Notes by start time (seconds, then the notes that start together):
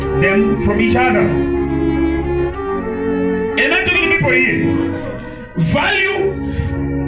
0.00 G4
0.56 F4
1.67 E4
2.25 F4
2.54 G4
2.82 A4
3.93 G4
4.24 F4
4.47 E4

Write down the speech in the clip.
them from each other. To people here? Value